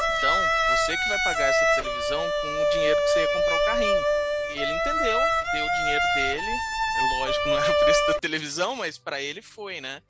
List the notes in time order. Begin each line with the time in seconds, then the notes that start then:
0.00 E5
0.89 F#5
1.34 E5
1.83 D5
4.57 E5
5.44 F5
6.37 A5
7.26 D5